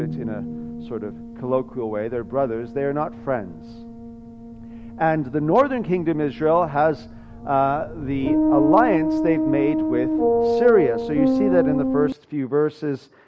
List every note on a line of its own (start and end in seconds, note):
0.00 8.23 A#3
8.25 10.18 D#4
10.18 11.15 A#3
11.15 12.12 C4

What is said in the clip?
it in a sort of colloquial way, they're brothers, they are not friends. And the northern kingdom Israel has uh, the alliance they've made with Syria. So you see that in the first few verses